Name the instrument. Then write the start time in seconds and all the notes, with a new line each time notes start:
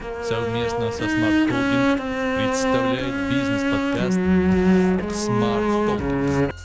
cello
0.00 A#3
0.99 D#4
1.50 C#4
1.98 C4
2.99 C#4
3.98 F#3
5.00 G#3
5.99 C#3